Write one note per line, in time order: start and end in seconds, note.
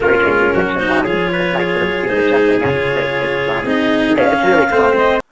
0.00 0.25 A#3
0.00 0.79 C#4
0.00 0.53 F4
0.00 0.76 A#4
0.25 0.51 G#3
0.53 1.05 F#3
0.53 1.03 F#4
0.77 1.05 D#4
0.77 1.03 C5
1.03 1.80 F3
1.03 2.08 F4
1.03 1.29 G#4
1.03 2.06 C#5
1.32 1.57 B4
1.57 4.42 G#4
1.80 2.06 F#3
2.06 2.62 G#3
2.06 2.60 D#4
2.06 2.58 C5
2.60 3.64 C#3
2.60 3.64 F4
2.60 3.66 C#5
3.64 4.16 C4
3.64 4.17 D#4
3.64 4.17 D#5
4.17 4.69 C#4
4.17 4.70 C#4
4.17 4.95 F5
4.42 4.68 A#4
4.70 5.20 A3
4.70 5.20 C4
4.70 5.20 C5
4.96 5.20 D#5